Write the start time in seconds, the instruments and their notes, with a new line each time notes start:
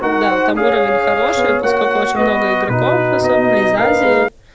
0.00 tuba D#4, trombone F#4, horn A#4, trumpet F#5
0.28 horn C5
0.55 tuba C#4, trombone G#4, horn C#5, trumpet F5
1.36 tuba B3
1.61 tuba A#3, trombone F#4, trumpet F#5
2.15 tuba B3, horn B4, trumpet D#5
2.68 tuba B2, trombone D#4, horn F#4, trumpet B4
3.22 tuba B3, trumpet D#5
3.77 tuba A#3, horn B4, trumpet F5
4.02 tuba G#3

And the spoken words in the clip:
да, там уровень хороший, поскольку очень много игроков, особенно из Азии.